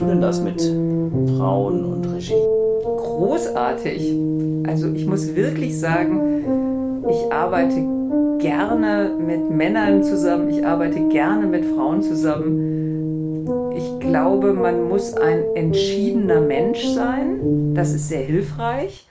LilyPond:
\new Staff \with { instrumentName = "tuba" } { \time 4/4 \tempo 4 = 107 f4 e4 c4 f4 | a4 ais2 dis4~ | dis2~ dis8 dis'8 d'8 c'8~ | c'8 ais4 c'4 d'4 dis'8~ |
dis'4. d'2 dis'8~ | dis'2 dis2 | b4 c'4 ais4 a4 | g4 a8 ais8 c'4 d4 | }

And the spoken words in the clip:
du denn das mit Frauen und Regie? Großartig. Also ich muss wirklich sagen, ich arbeite gerne mit Männern zusammen, ich arbeite gerne mit Frauen zusammen. Ich glaube, man muss ein entschiedener Mensch sein. Das ist sehr hilfreich